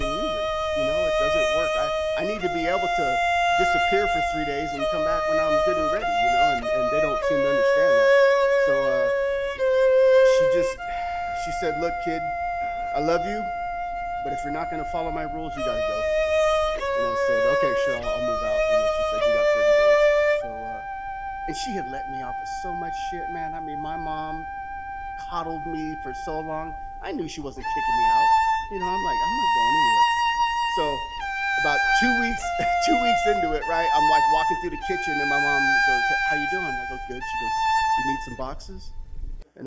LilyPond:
\new Staff \with { instrumentName = "violin" } { \time 4/4 \tempo 4 = 50 dis''2 f''2 | dis''4 f''8 dis''8 cis''2 | c''4 f''2.~ | f''4 dis''4 cis''4 dis''4 |
d''4 g''2.~ | g''2. a''4 | ais''2 g''4 f''4 | a''4 g''2 a''4 | }